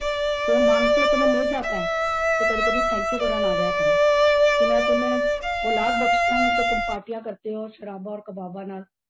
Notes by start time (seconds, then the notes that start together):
0.00 D5
1.63 E5
3.19 D5
5.42 F5